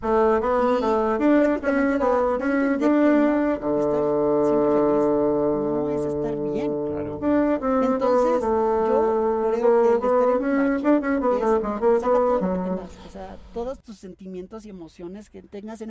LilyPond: \new Staff \with { instrumentName = "bassoon" } { \time 4/4 \tempo 4 = 150 a4 b4 a4 d'4 | cis'4 b4 cis'4 d'4~ | d'4 d2.~ | d1~ |
d2 d'4 c'4 | b4 a2. | ais4 b4 cis'4 d'8 cis'8 | b8 a8 gis8 ais8 b4 fis4 | }